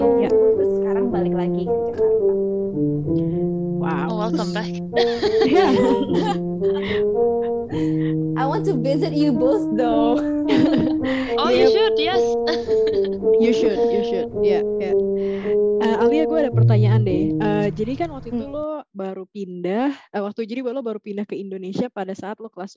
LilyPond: \new Staff \with { instrumentName = "tuba" } { \time 4/4 \tempo 4 = 109 ais8 a8 g4 f4 ais8 a8 | g4 d8 e8 f2~ | f4 ais8 a8 g4 f4 | g8 gis8 ais4 dis2~ |
dis4 dis'4 d'4 dis'4 | c'8 ais8 a4 ais4 a8 g8 | a4 ais4 gis4 g4 | gis4 ais4 ais,4 dis4 | }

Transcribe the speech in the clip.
Tuh, yeah. Terus sekarang balik lagi ke Jakarta. Wow. Oh, welcome back. yeah. I want to visit you both though. oh, yep. you should. Yes. you should. You should. Yeah, yeah. Uh, Alia, gue ada pertanyaan deh. Uh, jadi kan waktu itu hmm. lo baru pindah, uh, waktu jadi lo baru pindah ke Indonesia pada saat lo kelas